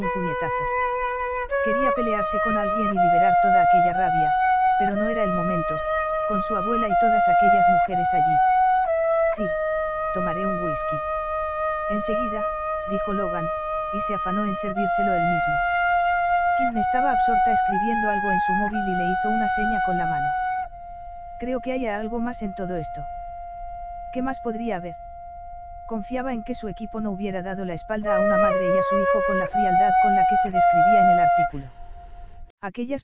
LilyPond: \new Staff \with { instrumentName = "flute" } { \time 4/4 \tempo 4 = 61 b'4. cis''8 dis''4 f''4 | fis''4 dis''2 f''4 | fis''4 e''8 dis''2~ dis''8~ | dis''2. f''4~ |
f''4 fis''4 gis''4 fis''4~ | fis''4 f''2.~ | f''1~ | f''8 dis''8 cis''4 fis''4 f''4 | }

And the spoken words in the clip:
un puñetazo. Quería pelearse con alguien y liberar toda aquella rabia, pero no era el momento, con su abuela y todas aquellas mujeres allí. Sí, tomaré un whisky. Enseguida, dijo Logan, y se afanó en servírselo él mismo. Kim estaba absorta escribiendo algo en su móvil y le hizo una seña con la mano. Creo que haya algo más en todo esto. ¿Qué más podría haber? Confiaba en que su equipo no hubiera dado la espalda a una madre y a su hijo con la frialdad con la que se describía en el artículo. Aquellas